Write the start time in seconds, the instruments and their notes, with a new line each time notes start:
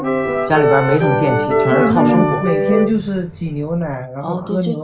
0.00 tuba C4, trombone G4, horn C5, trumpet E5
0.26 tuba B3, horn E5
0.52 tuba A3, trombone A4, horn D5, trumpet F#5
0.76 horn C5
0.98 tuba G3, trombone D4, horn B4, trumpet G5
1.24 horn A4, trumpet F#5
1.48 tuba A3, horn G4, trumpet E5
1.69 trombone C#4
1.94 tuba D3, trombone D4, horn F#4, trumpet D5
2.42 tuba G3, trombone G4, horn B4
2.69 tuba A3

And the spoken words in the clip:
家里边没什么电器，全是靠生活。每天就是挤牛奶，然后哦，对，喝牛奶。